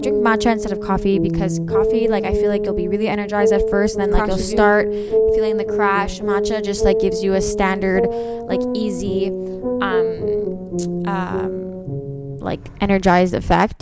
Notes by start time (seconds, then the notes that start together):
0.00 G#3
1.12 E3
1.69 A3
2.25 G#3
3.37 A3
3.93 G#3
4.26 F#3
4.50 G#3
5.10 A3
5.66 G#3
5.94 F#3
6.21 G#3
6.78 A3
7.32 G#3
7.94 A#3
8.49 B3
9.06 F#3
9.62 B3
9.89 A3
10.20 G#3
10.43 F#3
10.71 F3
11.31 F#3
11.86 C#3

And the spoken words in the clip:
Drink matcha instead of coffee because coffee, like I Mhm. feel like you'll be really energized at first, and then like Crashes you'll you. start feeling the crash. Matcha just like gives you a standard, like easy, um, um, like energized effect.